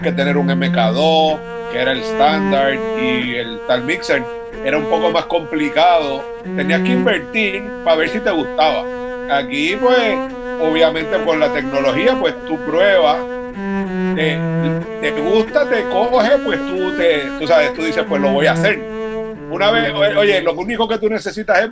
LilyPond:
\new Staff \with { instrumentName = "cello" } { \time 4/4 \tempo 4 = 93 f2 ais4 a8 g8 | a4 ais2 a4 | ais2 fis4 b4~ | b2. c'4 |
b4 a8 b8 c'4 b4~ | b4 g8 fis8 e4 a4 | b4 cis'4 d'8 cis'8 b8 a8 | g8 e8 a4 d2 | }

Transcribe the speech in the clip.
que tener un MK2, que era el estándar, y el tal mixer. Era un poco más complicado. Tenías que invertir para ver si te gustaba. Aquí, pues, obviamente con la tecnología, pues tú pruebas, te, te gusta, te coge, pues tú te, tú sabes, tú dices, pues lo voy a hacer. Una vez, oye, lo único que tú necesitas es